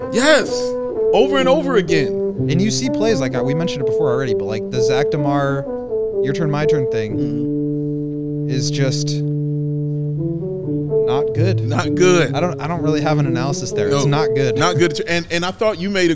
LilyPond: \new Staff \with { instrumentName = "tuba" } { \time 4/4 \tempo 4 = 127 c'4 b4 a8 g8 f4 | g4 c4 d'8 c'8 b4 | a4 g4 a4 d'8 cis'8 | b8 a8 g4 a4 d4~ |
d1~ | d4. e8 fis8 d8 a4 | a,4 d4 cis4 d4 | e8 fis8 gis4 a2 | }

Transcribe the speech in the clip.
Yes. Over and over again. And you see plays like uh, we mentioned it before already, but like the Zach Demar, your turn, my turn thing Mm-hmm. is just not good. Not good. I don't. I don't really have an analysis there. No, it's not good. Not good. And and I thought you made a